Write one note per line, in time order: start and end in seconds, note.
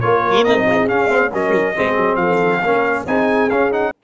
0.00 0.46 A#3
0.00 0.45 F4
0.00 0.65 A#4
0.00 0.43 C#5
0.44 0.89 C4
0.44 0.88 D#4
0.44 0.87 D#5
0.65 1.31 G#4
0.88 1.08 C#4
0.88 1.32 C#4
0.88 1.31 F5
1.08 1.29 C4
1.32 1.76 F#3
1.32 1.75 C#4
1.32 1.75 A#4
1.32 2.16 D#5
1.75 1.96 G#3
1.75 2.62 C4
1.75 2.19 G#4
1.96 2.16 F#3
2.16 2.60 F3
2.16 2.60 A4
2.16 3.03 F5
2.60 3.05 A#3
2.60 3.06 C#4
2.60 3.03 A#4
3.06 3.50 C4
3.06 3.50 D#4
3.06 3.91 G#4
3.06 3.49 G#5
3.49 3.91 C#4
3.49 3.71 C#4
3.49 3.71 F5
3.71 3.91 D#4
3.71 3.91 F#5